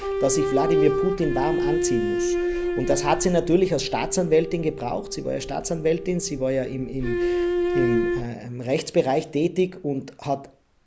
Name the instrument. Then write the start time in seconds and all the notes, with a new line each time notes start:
viola
0.00 G4
1.19 F4
3.54 G4
7.03 F4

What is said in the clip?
dass sich Wladimir Putin warm anziehen muss. Und das hat sie natürlich als Staatsanwältin gebraucht. Sie war ja Staatsanwältin, sie war ja im, im im, äh, im Rechtsbereich tätig und hat